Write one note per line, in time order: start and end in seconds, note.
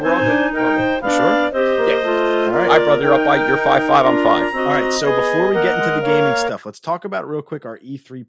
0.00 0.26 C4
0.00 1.01 D#4
0.00 0.50 C5
0.00 0.52 G#5
0.26 0.51 D4
0.52 1.01 D#4
0.52 0.76 A#4
0.52 1.01 G5
0.76 1.01 C5
1.01 1.51 B3
1.01 1.52 D4
1.01 1.51 D5
1.01 1.51 F5
1.51 1.77 C4
1.51 2.03 G4
1.51 2.51 C5
1.51 2.51 D#5
1.77 2.02 A#3
2.02 2.51 A3
2.02 3.01 F4
2.51 3.01 A#3
2.51 4.54 A#4
2.51 3.00 D5
3.00 3.51 D#3
3.00 4.01 D#4
3.00 4.00 G5
3.51 4.01 D#4
4.02 4.52 D4
4.02 4.52 F4
4.02 5.03 A#5
4.52 5.02 C4
4.52 4.99 F#4
4.52 6.02 D#5
4.99 5.52 B3
4.99 5.49 G#4
4.99 5.53 G#5
5.53 5.77 A#3
5.53 6.49 A#4
5.53 6.01 F#5
5.77 6.02 G#3
6.01 6.49 A#3
6.01 6.49 C#5
6.01 6.49 F5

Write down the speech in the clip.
We're all good. We're all good. You sure? Yeah. All right. All right, brother. You're up by. You're five five. I'm five. All right. So before we get into the gaming stuff, let's talk about real quick our E3